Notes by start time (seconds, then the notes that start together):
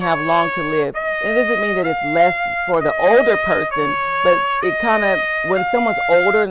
0.00 C#5
0.94 D#5
1.83 F5
2.79 D#5
3.70 C#5
4.62 D#5
5.56 F5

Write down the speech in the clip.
have long to live. And it doesn't mean that it's less for the older person, but it kind of, when someone's older and